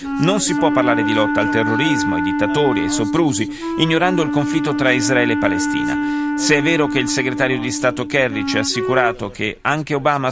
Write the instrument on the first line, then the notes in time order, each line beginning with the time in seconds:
clarinet
0.00 C#4
0.43 D4
3.58 E4
4.00 D4
8.26 C#4
8.70 F#4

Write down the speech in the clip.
Non si può parlare di lotta al terrorismo, ai dittatori, ai soprusi, ignorando il conflitto tra Israele e Palestina. Se è vero che il segretario di Stato Kerry ci ha assicurato che anche Obama